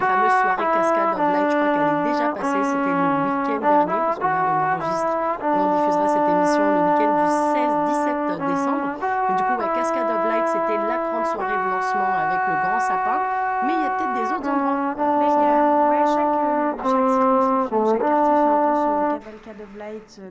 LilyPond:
\new Staff \with { instrumentName = "trombone" } { \time 4/4 \tempo 4 = 100 fis'4 e'4 d'2 | cis'2 d'8 e'8 fis'4 | e'4 d'2.~ | d'2 cis'4 fis'4 |
e'2. fis'4~ | fis'1 | cis'4 d'2. | c'4. a8 d'2 | }